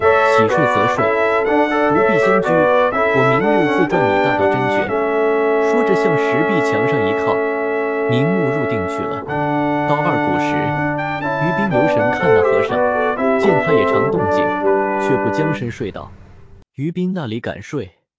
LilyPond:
<<
  \new Staff \with { instrumentName = "trumpet" } { \time 4/4 \tempo 4 = 123 e''4 d''4 e''4 fis''4 | e''4 d''4 e''4 fis''4 | g''4 fis''4 e''2~ | e''1~ |
e''2. fis''4~ | fis''2~ fis''8 g''8 a''4 | g''8 fis''4 e''8 d''4 e''4~ | e''4 d''4 b'2 | }
  \new Staff \with { instrumentName = "horn" } { \time 4/4 cis''4 b'4 a'4. d''8 | cis''4 b'4 a'2 | g'4 d''4 a'2~ | a'1~ |
a'1~ | a'1 | d''4 c''4 b'8 a'8 g'4 | a'2 g'2 | }
  \new Staff \with { instrumentName = "trombone" } { \time 4/4 a'4 fis'4 e'4 d'8 a'8~ | a'8 g'8 fis'4 e'4 d'8 cis'8 | d'2 cis'2~ | cis'1~ |
cis'2. d'4~ | d'2. e'4 | d'4 a'8 g'8 fis'4 e'8 d'8 | c'4 d'2. | }
  \new Staff \with { instrumentName = "tuba" } { \time 4/4 a4 b4 cis'4 d'4 | a4 b4 cis'4 d'4 | b4 g4 a2~ | a1~ |
a2. d4~ | d2 d'4 cis'4 | b4 a4 b4 c'8 b8 | a8 g8 fis4 g2 | }
>>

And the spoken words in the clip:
喜睡则睡，不必相拘。我明日自传你大道真诀。”说着，向石壁墙上一靠，瞑目入定去了。到二鼓时，于冰留神看那和尚，见他也常动静，却不将身睡倒。于冰那里敢睡，